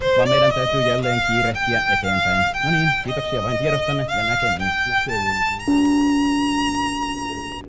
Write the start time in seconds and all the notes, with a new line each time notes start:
0.00 C5
0.25 D5
0.50 D#5
1.02 F5
1.54 G5
2.03 F5
2.53 G5
3.08 D#5
4.07 F5
4.59 G5
5.08 A5
5.59 A#5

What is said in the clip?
vaan meidän täytyy jälleen kiirehtiä eteenpäin. No niin, kiitoksia vain tiedostanne ja näkemiin. Näkemiin.